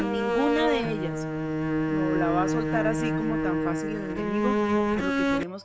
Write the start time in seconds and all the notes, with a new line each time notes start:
0.00 A#3
0.84 D#3
4.15 G#3
4.99 C#4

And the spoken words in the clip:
ninguna de ellas no la va a soltar así como tan fácil el enemigo, por lo que tenemos